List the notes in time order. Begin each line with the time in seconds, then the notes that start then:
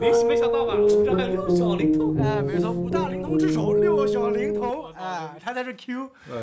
0.00 A#3
0.71 G#3
1.09 F#3
1.46 F3
1.78 D#3
2.17 C#3
2.53 F3
2.91 F#3
3.27 D#3
3.61 G#3